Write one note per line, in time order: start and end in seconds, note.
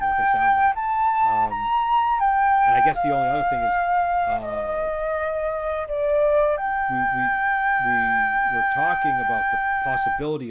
0.00 0.73 G5
0.75 1.48 A5
1.49 2.20 A#5
2.20 2.93 G5
2.94 4.40 F5
4.41 5.87 D#5
5.87 6.57 D5
6.57 10.23 G5